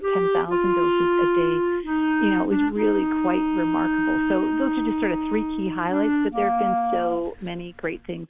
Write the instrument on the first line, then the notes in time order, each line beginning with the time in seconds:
clarinet
0.00 G4
0.48 F4
1.83 D#4
2.47 D4
2.75 D#4
5.87 D4
6.30 A#3